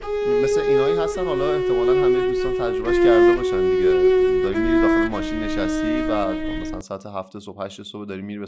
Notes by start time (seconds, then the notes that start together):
0.02 G#4
1.14 F#4
2.86 F4
3.37 F#4
4.53 E4
5.11 D#4